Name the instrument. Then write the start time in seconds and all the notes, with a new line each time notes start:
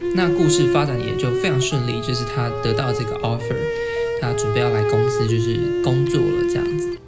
viola
0.01 F4
0.85 F#4
1.70 G#4
3.40 A#4
4.23 G#4
5.27 F4